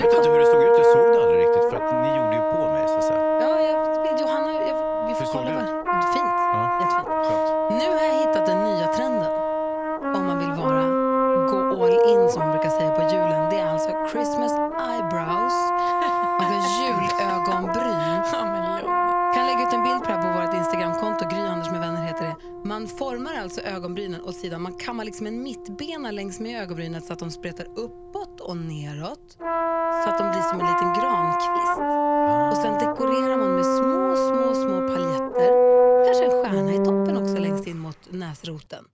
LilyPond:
\new Staff \with { instrumentName = "trombone" } { \time 4/4 \tempo 4 = 51 ais4. dis'2~ dis'8~ | dis'4 f'4 dis'2~ | dis'8 cis'8 c'4 ais8 dis'4. | d'8 e'8 f'2 e'4 |
f'4 e'2 f'4~ | f'1~ | f'4 e'4 f'4 d'4 | c'2 b4 g4 | }